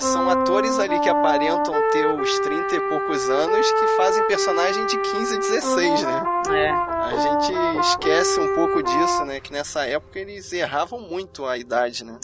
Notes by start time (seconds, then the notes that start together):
0.00 C4
0.87 D4
1.72 A4
2.17 G4
3.45 A4
4.33 G4
5.62 C4
5.81 D4
6.02 E4
6.24 F4
6.45 G4
6.67 F4
6.88 E4
7.15 D4
7.52 E4
7.76 F4
8.02 G4
8.84 F4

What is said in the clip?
São atores ali que aparentam ter os 30 e poucos anos que fazem personagem de 15 a 16, né? É. A gente esquece um pouco disso, né? Que nessa época eles erravam muito a idade, né?